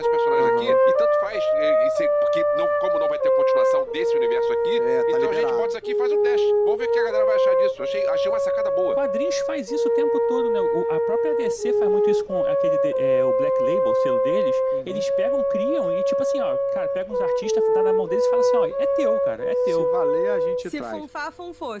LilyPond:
\new Staff \with { instrumentName = "horn" } { \time 4/4 \tempo 4 = 93 ais'4 c''8 d''8 dis''4 d''4~ | d''4 c''4 ais'2~ | ais'4 gis'4. ais'8 c''4 | cis''2. ais'4~ |
ais'2 gis'4 cis''4 | c''2. cis''4~ | cis''2~ cis''8 b'8 a'4 | b'4 cis''4 b'2 | }